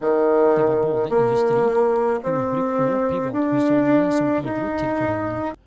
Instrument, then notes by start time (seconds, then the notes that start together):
bassoon
0.00 D#3
1.09 A#3
2.22 C4
3.32 D4
4.44 D#4